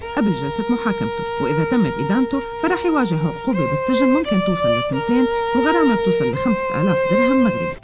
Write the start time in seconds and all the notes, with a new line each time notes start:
0.01 A#4
3.53 C5
4.24 D5
4.92 A#4
6.33 C5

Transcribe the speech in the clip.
قبل جلسة محاكمته. وإذا تمت إدانته فرح يواجه عقوبة بالسجن ممكن توصل لسنتين وغرامة بتوصل لخمسة آلاف درهم مغربي.